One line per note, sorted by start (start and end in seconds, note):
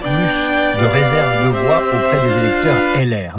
0.00 1.50 B3
0.00 0.76 D4
0.00 1.50 D5
0.00 0.77 G5
0.76 2.26 G4
0.76 1.52 F5
1.50 2.25 C4
1.50 2.63 C5
1.50 2.28 E5
2.26 3.00 D4
2.26 3.00 F4
2.26 3.00 F5
2.63 3.00 B4